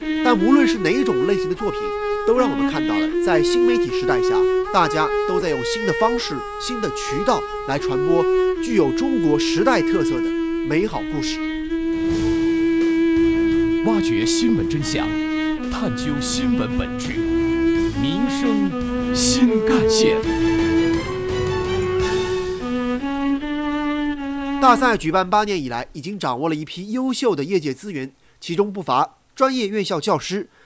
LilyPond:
\new Staff \with { instrumentName = "viola" } { \time 4/4 \tempo 4 = 77 dis'8 e'8 fis'4 gis'4 cis'8 dis'8 | f'4 fis'4 gis'4 ais'4 | gis'2 fis'4 e'4~ | e'2 dis'4 e'4~ |
e'2. dis'4 | b2 e'4 cis'4 | b4 a4 e'4 fis'4~ | fis'4 b8 cis'8 d'4 cis'4 | }